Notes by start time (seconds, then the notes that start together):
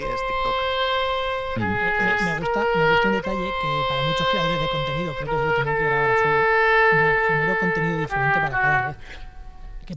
0.00 C5
1.59 G#4
2.41 A#4
3.22 C5
5.26 A#4
5.64 A4
8.09 G4
8.51 F#4